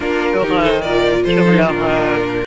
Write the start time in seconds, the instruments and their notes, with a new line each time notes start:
0.00 cello A#3, viola D4, violin F4 A#4
0.41 cello D#3, viola D#4, violin G4
0.62 violin A4 C5
0.81 cello A#2, viola F4, violin A#4 D5
1.24 cello F3, violin A4 C5
1.44 viola D#4
1.64 cello A#2, viola D4, violin F4 A#4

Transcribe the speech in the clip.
sur sur leur